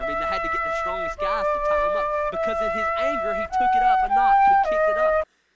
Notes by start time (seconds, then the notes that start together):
0.00 E5
1.17 D5
2.31 E5
3.50 F#5
4.08 G5
4.64 D#5